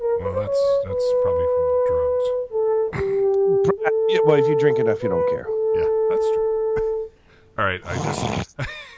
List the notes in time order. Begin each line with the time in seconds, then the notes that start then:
0.00 A#4
0.22 B4
0.33 C5
0.44 C#5
0.86 B4
2.50 A4
2.96 G4
3.77 A4
5.00 B4
5.45 A4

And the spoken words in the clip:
well, that's that's probably from the drugs. Yeah, well, if you drink enough, you don't care. Yeah, that's true. All right, I just,